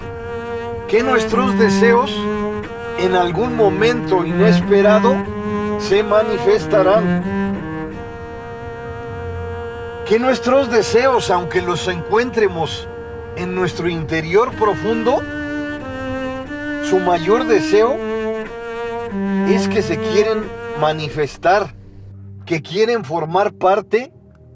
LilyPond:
\new Staff \with { instrumentName = "cello" } { \time 4/4 \tempo 4 = 91 ais4. a8 g4 gis4 | ais4 dis4. f8 g4 | gis4 ais4 dis8 f8 g8 dis8 | ais1~ |
ais1~ | ais2 dis'4 d'4 | c'4 d'4 dis'4 a4 | ais4 g4 a4 ais4 | }